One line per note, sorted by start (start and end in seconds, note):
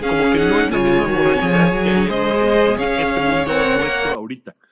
0.00 0.36 C#4
0.00 0.72 C#4
0.00 0.69 G#4
0.00 0.36 F5
0.36 0.70 D#4
0.36 0.70 F#5
0.70 1.02 C#3
0.70 1.05 F4
0.70 2.09 C#5
0.70 2.08 G#5
1.02 1.36 D#3
1.02 1.39 F#4
1.40 1.72 F3
1.40 3.46 G#4
1.72 2.07 F#3
2.08 2.77 G#3
2.08 2.76 C5
2.08 2.77 D#5
2.76 3.46 C#4
2.76 4.14 C#5
2.76 3.46 F5
3.46 3.81 C4
3.46 4.15 A#4
3.46 4.15 F#5
3.81 4.15 A#3